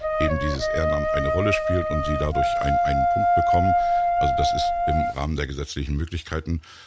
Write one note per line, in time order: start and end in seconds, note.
0.00 0.28 D#5
0.28 0.56 C#5
0.58 2.29 D#5
2.29 5.14 F5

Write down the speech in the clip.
eben dieses Ehrenamt eine Rolle spielt und sie dadurch ein, einen Punkt bekommen. Also das ist im Rahmen der gesetzlichen Möglichkeiten